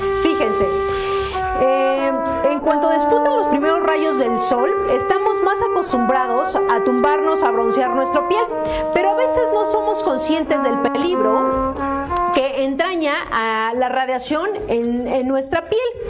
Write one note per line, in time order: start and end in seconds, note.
0.00 1.30 G4
1.32 1.96 F#4
1.96 2.61 E4
2.64 3.60 D4
3.60 4.25 G4
4.25 4.57 F#4
4.57 5.88 G4
5.90 6.54 F#4
6.54 7.84 G4
7.84 8.49 F4
8.49 10.45 D#4
10.45 11.10 C#4
11.10 11.75 C4
11.76 12.08 C#4
12.08 12.41 F4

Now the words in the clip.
Fíjense. Eh, en cuanto disputan los primeros rayos del sol, estamos más acostumbrados a tumbarnos a broncear nuestra piel, pero a veces no somos conscientes del peligro que entraña a la radiación en, nuestra piel.